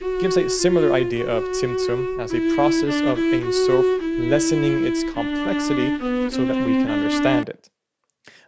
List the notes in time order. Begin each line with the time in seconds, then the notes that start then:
0.01 F#4
0.58 F4
1.17 F#4
2.30 E4
2.86 D4
3.15 E4
3.42 F#4
4.00 E4
5.15 D4
6.00 B3
6.31 C4
6.87 D4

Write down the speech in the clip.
gives a similar idea of Tzimtzum as a process of Ein Sof lessening its complexity so that we can understand it.